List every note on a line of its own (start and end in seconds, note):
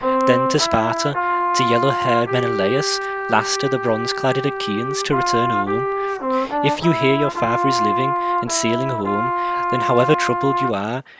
0.01 0.57 C4
0.57 1.14 E4
1.14 2.26 F4
2.26 5.09 G4
5.11 5.67 F4
5.67 6.20 G4
6.20 6.48 C4
6.49 6.78 D4
6.81 7.35 E4
7.35 8.46 F4
8.46 9.03 E4
9.05 10.73 F4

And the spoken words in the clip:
then to Sparta, to yellow-haired Menelaus, last to the bronze-cladded Achaeans to return home. If you hear your father is living and sailing home, then however troubled you are,